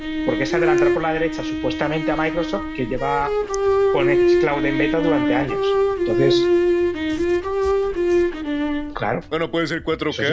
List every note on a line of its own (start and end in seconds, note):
0.00 0.50 D#4
0.50 0.98 F4
0.98 2.97 D#4
2.98 3.22 A#4
3.22 3.46 G#4
3.48 3.97 G4
3.97 4.47 F4
4.50 4.96 D#4
4.96 5.46 D4
5.48 5.97 G4
5.97 6.94 F4
6.94 7.18 D#4
7.18 7.42 F4
7.42 7.92 G4
7.95 8.32 F4
8.33 8.43 D#4
8.43 8.93 D4